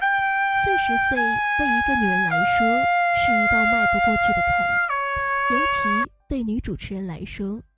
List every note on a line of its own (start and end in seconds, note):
0.00 1.15 G5
1.15 2.30 G#5
2.30 4.89 F5
4.89 6.04 C#5